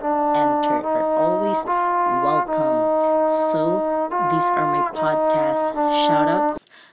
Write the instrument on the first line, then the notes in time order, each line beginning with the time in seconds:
trombone
0.00 D4
0.82 D#4
1.66 F4
2.46 D#4
4.10 F4
4.93 D#4
5.73 D4